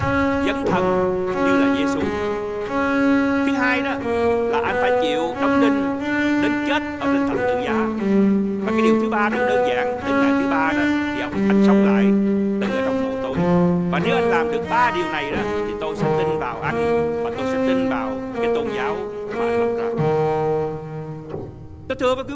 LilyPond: \new Staff \with { instrumentName = "double bass" } { \time 4/4 \tempo 4 = 90 cis'4 fis4 cis'4 gis4 | cis'2 ais4 b4 | cis'4 d'4. cis'8 b8 a8 | g4 a4 b4 cis'4 |
d'4 g2 c'4 | f4 ais4 dis'4 gis4 | dis4 ais4 c'4. ais8 | gis4 ais4 dis2 | }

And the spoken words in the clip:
dấn thân như là Giêsu. Thứ hai đó là anh phải chịu đóng đinh đến chết ở trên thập tự giá. Và cái điều thứ ba rất đơn giản, đến ngày thứ ba đó thì ông anh sống lại từ ở trong mộ tối. Và nếu anh làm được ba điều này đó thì tôi sẽ tin vào anh và tôi sẽ tin vào cái tôn giáo mà anh lập ra. Tôi thưa với quý